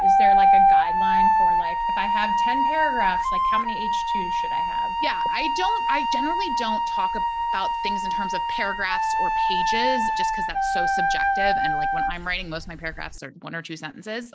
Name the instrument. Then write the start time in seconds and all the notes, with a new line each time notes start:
flute
0.00 G5
0.81 A5
1.61 A#5
3.23 C6
3.64 A#5
8.88 A5
10.53 G5